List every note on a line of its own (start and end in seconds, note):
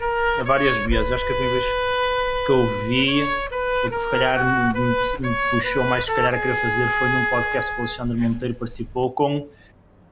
0.00 0.43 A#4
0.45 0.88 C#5
0.90 3.06 B4
3.06 3.50 C#5
3.51 3.90 B4
3.90 4.33 A#4
4.34 4.74 F#4
4.74 5.17 B4
5.22 5.63 C#5
5.63 6.06 B4
6.07 6.29 A4
6.31 8.03 G#4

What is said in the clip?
várias vezes. Acho que a primeira vez que eu vi, ou que se calhar me, me puxou mais se calhar a querer fazer, foi num podcast que o Alexandre Monteiro participou com.